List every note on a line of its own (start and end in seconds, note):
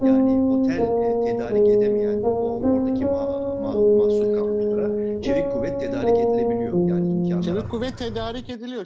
0.00 0.75 C4
0.77 1.49 A#3
1.49 2.23 G#3
2.23 2.60 A#3
2.62 3.00 C4
3.01 3.72 C#4
3.72 5.22 G#3
5.25 6.00 C#4
6.02 6.71 A#3
6.71 7.46 F3